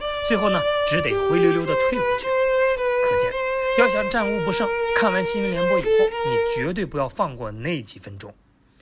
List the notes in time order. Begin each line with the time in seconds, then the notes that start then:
0.00 D5
1.08 G4
1.64 C5
1.92 B4
2.22 C5
2.77 B4
3.30 C5
4.17 A#4
5.54 C5
5.84 A4
6.11 A#4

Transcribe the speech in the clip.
最后呢，只得灰溜溜的退回去。可见，要想战无不胜，看完新闻联播以后，你绝对不要放过那几分钟。